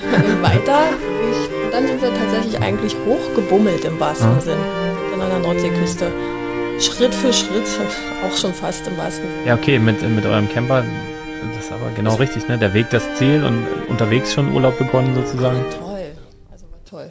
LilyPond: <<
  \new Staff \with { instrumentName = "violin" } { \time 4/4 \tempo 4 = 121 g'4 c''4 b'4 c''4 | d''4 c''2.~ | c''4 d''4 c''2 | ais'2 dis''4 f''4~ |
f''4 g''2.~ | g''1~ | g''8 f''8 g''2. | f''8 g''16 gis''16 f''2 dis''4 | }
  \new Staff \with { instrumentName = "violin" } { \time 4/4 d'4 g'8 fis'8 gis'4 g'8 a'8 | b'4 g'2.~ | g'4 ais'2 a'4 | f'2 ais'4 c''4 |
ais'1~ | ais'1~ | ais'2 d''4 g'4 | c''4 ais'4. gis'8 g'4 | }
  \new Staff \with { instrumentName = "viola" } { \time 4/4 ais4. c'8 d'4 dis'8 e'8 | d'4 e'2.~ | e'4 g'2 f'8 dis'8 | d'2 dis'2 |
d'4 dis'2.~ | dis'1~ | dis'2 d'4 dis'4~ | dis'2 d'4 ais4 | }
  \new Staff \with { instrumentName = "cello" } { \time 4/4 g8 f8 dis4 d4 dis8 c8 | g4 c2. | c'4 g8 f8 dis8 c8 f4 | ais,2 g4 gis4 |
ais4 dis2.~ | dis1 | dis'4. d'8 c'8 b8 c'8 ais8 | gis4 ais4 ais,4 dis4 | }
>>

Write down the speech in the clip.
weiter. Und dann sind wir tatsächlich eigentlich hochgebummelt im wahrsten Sinn und sind dann an der Nordseeküste Schritt für Schritt, auch schon fast im wahrsten Sinn. Ja, okay, mit, mit eurem Camper, das ist aber genau richtig, ne? Der Weg, das Ziel und unterwegs schon Urlaub begonnen sozusagen. Also war toll.